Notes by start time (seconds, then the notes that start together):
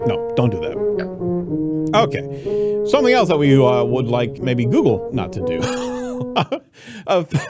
0.00 A#3
0.73 G#3
0.94 F#3
1.19 F3
1.48 D#3
1.93 C#3
2.44 G#3
2.95 A3
3.17 F#3
3.43 G#3
3.89 C#3
4.40 F#3
4.62 G#3
4.87 A#3
5.13 F#3
5.40 B3